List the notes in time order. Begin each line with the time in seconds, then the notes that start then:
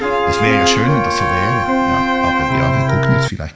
0.00 C#4 F4 G#4 F5
0.45 C4
0.83 A#3 C#5 G5
1.67 C4 C5
2.48 C3 E4
2.88 A#4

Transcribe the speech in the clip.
es wäre ja schön, wenn das so wäre, ja, aber ja, wir gucken jetzt, vielleicht